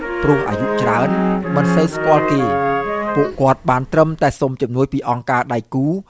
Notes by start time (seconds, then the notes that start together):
0.00 A#3 F4 A#4 C#5
0.26 G4
0.46 G#3 D#4 G#4 C5
0.93 F#3 C4 G#4
1.41 F3 C#4 G#4 C#5
1.88 D#3 F#4 A#4 D#5
2.15 C5
2.35 C#3 G#4 C#5 F5
2.84 G#3 D#5
3.06 C5
3.19 F#4